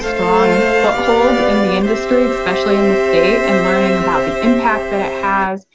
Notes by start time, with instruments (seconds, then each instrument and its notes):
0.00 cello A3, viola A4, violin C5 F5
0.91 cello B3, viola G4, violin D5
1.81 cello C4, violin C5 E5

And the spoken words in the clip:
strong foothold in the industry, especially in the state, and learning about the impact that it has,